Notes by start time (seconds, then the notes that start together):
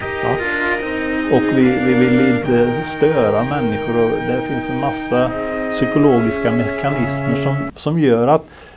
0.00 D#4 G4 A#4 D#5
0.38 D4 F4
0.80 C4 D#4
1.21 G#4
1.60 A#3 D4 A#4 F5
2.43 D#3 D#4 G5
5.27 C4 G#4 D#5
6.06 C#4 E5
6.90 C#3